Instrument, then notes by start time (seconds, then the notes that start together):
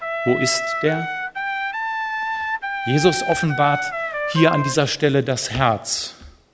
trumpet
0.00 E5
0.86 F#5
1.34 G5
1.72 A5
2.61 G5
3.48 F#5
3.92 E5
4.12 D5
4.35 C5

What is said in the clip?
wo ist der? Jesus offenbart hier an dieser Stelle das Herz,